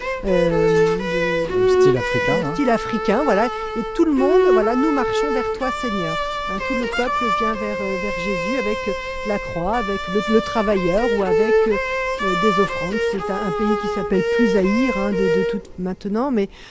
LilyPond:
\new Staff \with { instrumentName = "viola" } { \time 4/4 \tempo 4 = 123 c''8 b'8 a'4 b'4 fis'4 | b'4 a'2.~ | a'8 fis'4 a'2 d''8~ | d''4. c''8 ais'16 f''16 d''4 c''8~ |
c''1 | d''2 c''8 ais'8 a'4 | c''4 d''4 c''8 ais'8 gis'4~ | gis'4 ais'4 c''4 ais'4 | }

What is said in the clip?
euh, de, le style africain. Le hein. style africain, voilà. Et tout le monde, voilà, nous marchons vers toi, Seigneur. Hein, tout le peuple vient vers euh, vers Jésus avec la croix, avec le, le travailleur ou avec euh, des offrandes. C'est un, un, pays qui s'appelle plus Zaïre hein, de, de tout maintenant, mais